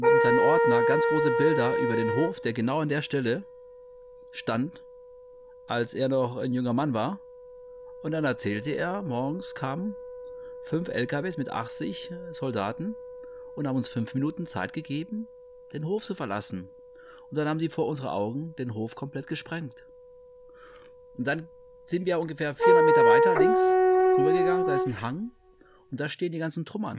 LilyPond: \new Staff \with { instrumentName = "horn" } { \time 4/4 \tempo 4 = 77 ais'2. b'4~ | b'1~ | b'1~ | b'1~ |
b'1~ | b'1~ | b'1~ | b'4 ais'4 fis'2 | }